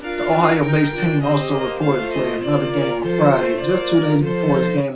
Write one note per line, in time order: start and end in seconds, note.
0.00 0.60 D4
0.00 0.60 F4
0.00 1.21 A#4
0.00 0.62 F5
0.60 0.90 D#4
0.60 0.92 D#4
0.60 1.20 G5
0.92 1.23 D4
0.92 1.22 F4
1.20 1.52 C4
1.20 1.84 G4
1.20 2.72 C5
1.20 1.80 D#5
1.52 1.81 A#3
1.81 2.41 A3
1.81 4.52 F4
1.81 2.11 F5
2.11 2.41 D#5
2.42 3.02 A#3
2.42 3.02 D5
2.72 3.02 A#4
3.03 3.33 F3
3.03 3.33 A4
3.03 3.58 C5
3.33 3.64 A3
3.33 3.93 C5
3.58 4.17 D5
3.64 4.20 A#3
3.93 4.22 A#4
4.20 4.80 F3
4.20 4.81 A4
4.20 4.81 C5
4.52 4.81 D#4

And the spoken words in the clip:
The Ohio-based team also reported to play another game on Friday, just two days before his game